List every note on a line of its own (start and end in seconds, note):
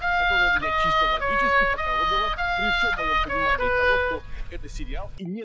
0.00 0.59 F5
0.61 1.20 D#5
1.20 1.77 C#5
1.77 2.36 D#5
2.37 2.96 F5
2.96 3.26 D#5
3.28 3.58 C#5
3.58 4.17 B4